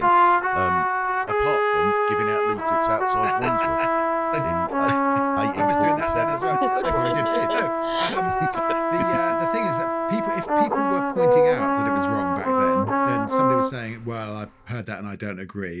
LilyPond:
\new Staff \with { instrumentName = "trombone" } { \time 4/4 \tempo 4 = 140 f'4 fis'2 gis'4~ | gis'2 e'4 fis'4 | e'2. cis'4~ | cis'4 d'4 e'4 fis'4 |
e'2. fis'4 | e'1~ | e'8 d'8 cis'4 b4 cis'4~ | cis'4 c'4 cis'4 c'4 | }